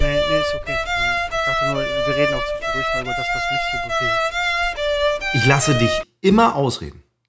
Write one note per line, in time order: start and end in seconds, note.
0.00 0.62 D5
0.66 0.85 E5
0.85 1.28 F5
1.31 1.74 E5
1.74 2.60 D5
2.61 3.04 E5
3.04 3.88 F5
3.88 4.31 E5
4.31 4.74 F5
4.76 5.19 D5
5.21 5.60 G5
5.60 6.03 D#5